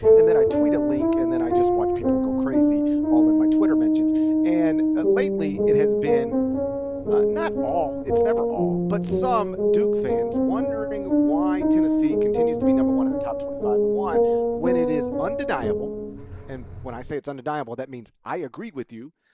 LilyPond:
\new Staff \with { instrumentName = "tuba" } { \time 4/4 \tempo 4 = 119 a4 d'4 e'4 f'4 | c'4 d'4 dis'2~ | dis'2 g4 gis4 | ais8 c'8 cis'4 gis4 cis'4 |
ais4 f4 fis4 gis4 | ais8 c'8 cis'4 d'4 dis'4 | gis8 ais8 c'4 cis'4 gis4 | ais4 b4 cis'4 gis4 | }